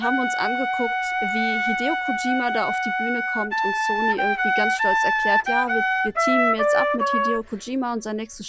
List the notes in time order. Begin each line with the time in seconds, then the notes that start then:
0.00 F#5
3.50 A5
4.17 G5
4.37 F#5
4.79 A5
5.45 G5
5.67 F#5
6.15 E5
6.58 D5
6.99 C#5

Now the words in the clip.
haben uns angeguckt, wie Hideo Kojima da auf die Bühne kommt und Sony irgendwie ganz stolz erklärt, ja, wir, wir teamen jetzt ab mit Hideo Kojima und sein nächstes